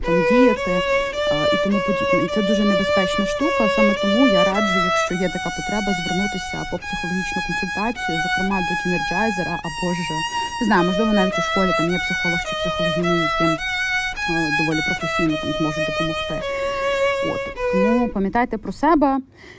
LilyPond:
\new Staff \with { instrumentName = "violin" } { \time 4/4 \tempo 4 = 106 b'4 cis''4 d''4 cis''4 | d''2 cis''4 d''4 | e''4 fis''2. | gis''2 fis''4 gis''4~ |
gis''4 ais''2 dis''4 | e''4 fis''4 dis''4 e''4 | fis''4 gis''4 fis''8 e''8 dis''4~ | dis''4 cis''2 b'4 | }